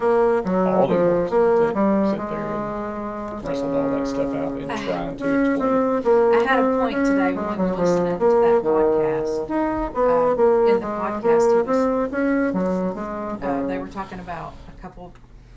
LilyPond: \new Staff \with { instrumentName = "bassoon" } { \time 4/4 \tempo 4 = 139 ais4 fis4 f4 ais4 | g4 gis2. | cis1 | cis'4 c'4 ais4 c'4 |
cis'4 gis8 fis8 f4 ais4 | dis2 dis'4 b4 | ais4 gis4 ais4 c'4 | cis'4 fis4 gis4 cis4 | }